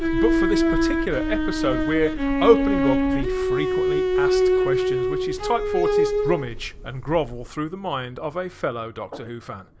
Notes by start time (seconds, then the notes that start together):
0.00 E4
1.11 D#4
2.17 C#4
3.22 F#4
5.39 G#4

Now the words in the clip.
But for this particular episode, we're opening up the frequently asked questions, which is Type 40's rummage and grovel through the mind of a fellow Doctor Who fan.